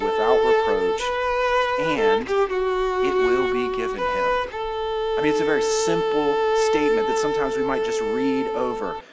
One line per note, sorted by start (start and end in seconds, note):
0.00 0.99 A4
0.99 1.96 B4
1.96 2.21 A4
2.27 2.49 G4
2.49 3.97 F#4
3.97 4.47 B4
4.51 9.01 A4